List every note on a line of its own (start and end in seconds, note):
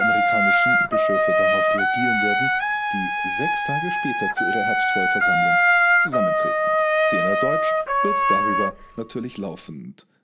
0.00 0.87 F5
0.91 1.78 D#5
1.78 2.60 F#5
2.60 4.34 G#5
4.36 5.21 F#5
5.21 6.08 F5
6.12 7.86 D#5
7.87 8.74 C#5